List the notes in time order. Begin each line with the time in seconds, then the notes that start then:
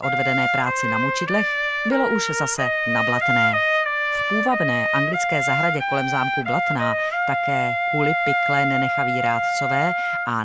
0.02 F5
0.65 C5
1.26 D5
1.91 A#4
2.57 D#5
3.21 F5
3.53 D#5
3.85 D5
4.51 D#5
5.13 F5
5.79 G5
6.45 F5
6.78 D#5
7.11 F5